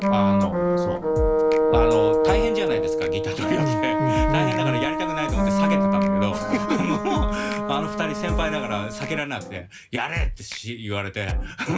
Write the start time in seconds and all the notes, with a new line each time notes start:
0.00 G3
0.51 F3
1.00 D#3
3.40 D#4
5.34 G3
6.29 G#3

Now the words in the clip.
あの、そう。あの、大変じゃないですか、ギタートリオって。大変だからやりたくないと思って避けてたんだけど、あの二人先輩だから避けられなくて、やれってし言われて、